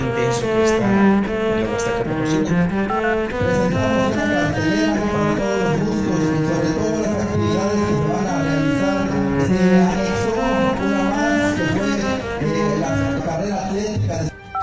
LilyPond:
\new Staff \with { instrumentName = "cello" } { \time 4/4 \tempo 4 = 145 ais4 a4 g4 a4 | ais4 dis4 f8 g8 a4 | b4 c'4 d'4 dis'4 | gis4 ais4 dis2~ |
dis4 gis2. | cis'2 cis4 fis4 | ais4 c'4 cis'4 d'4 | dis'8 cis'8 c'8 ais8 gis4 cis'4 | }